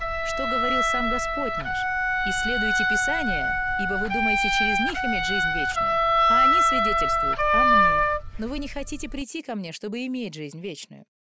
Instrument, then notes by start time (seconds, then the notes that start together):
oboe
0.00 E5
1.64 F#5
4.09 G5
4.94 F#5
5.75 E5
7.36 D5